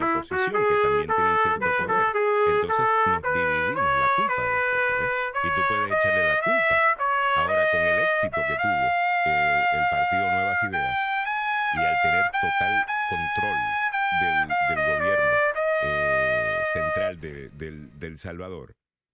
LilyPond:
\new Staff \with { instrumentName = "trumpet" } { \time 4/4 \tempo 4 = 112 e'8 fis'8 gis'4 a'4 b'8 a'8 | gis'4 a'4 b'4 cis''4 | b'2 cis''4 dis''4 | e''4 cis''4 dis''4. e''8 |
f''1 | g''4 gis''4 f''4 g''4 | gis''2 g''4 f''8 dis''8 | d''4 dis''2. | }